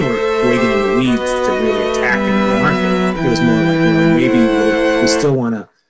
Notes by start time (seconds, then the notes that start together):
0.00 A3 A4 C5 E5
0.55 G4
1.04 B3 F#4 B4 D#5
1.57 A3
2.09 G3 B3 E5
2.61 F#3
3.16 E3 E4 G5
4.20 A3 C5 F#5